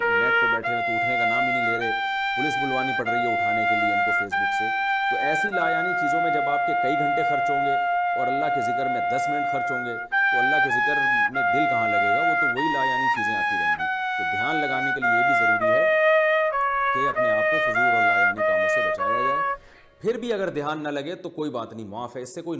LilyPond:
\new Staff \with { instrumentName = "trumpet" } { \time 4/4 \tempo 4 = 98 ais'4 f''2 g''4~ | g''4 f''2 g''4~ | g''4 f''2.~ | f''1~ |
f''8 g''4 gis''4 f''4.~ | f''8 ais''4 gis''4 fis''4.~ | fis''8 f''4 dis''4. cis''4 | dis''4 f''4 dis''4 cis''4 | }